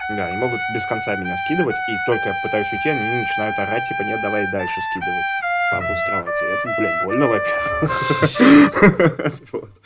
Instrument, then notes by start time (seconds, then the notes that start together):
trumpet
0.00 F#5
1.24 G5
1.69 F#5
2.10 G5
4.58 A5
5.00 G5
5.42 F5
5.80 E5
6.25 D5
6.65 E5
7.09 D5
7.87 C5
8.34 D5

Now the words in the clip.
Да, они могут без конца меня скидывать, и только я пытаюсь уйти, они начинают орать, типа, нет, давай дальше скидывать папу с кровати. Это, блядь, больно, во-первых. Вот.